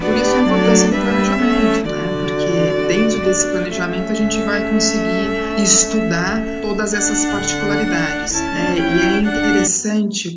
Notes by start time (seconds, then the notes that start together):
0.00 B3 D4 F#4 D5
0.22 G4
0.45 F#3 A4
0.91 G3 B4 E5
1.36 A3 C#4 A4
1.84 D3 F#4 D5
3.24 D4
3.69 A3 C#4 E5
6.91 D4 F#5
7.38 D3
7.83 D4
8.33 C#4 E4 A5
8.53 D4
8.75 E4 G5
9.22 D4 F#5